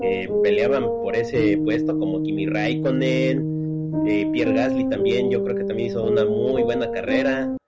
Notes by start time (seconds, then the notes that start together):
0.00 A#3
0.28 G#3
0.80 A#3
1.34 D#3
3.92 D#4
4.44 C4
4.97 G3
6.01 G#3
6.54 A#3
7.08 C4